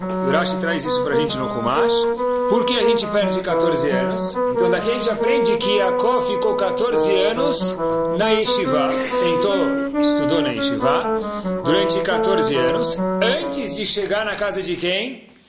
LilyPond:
\new Staff \with { instrumentName = "bassoon" } { \time 4/4 \tempo 4 = 139 fis2 b8 ais8 gis4 | ais4 b4. ais8 gis8 fis8 | e4 fis4 b8 ais8 gis4 | ais4 b2. |
dis4 e8 fis8 e4 a8 b8 | c'4 b4 cis'4 d'4~ | d'8 cis'8 b8 a8 gis8 fis8 e4 | a4 e4 fis4 cis4 | }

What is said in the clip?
Urashi traz isso para a gente no Humash. Por que a gente perde 14 anos? Então daqui a gente aprende que Yaakov ficou 14 anos na Yeshiva, sentou, estudou na Yeshiva, durante 14 anos, antes de chegar na casa de quem?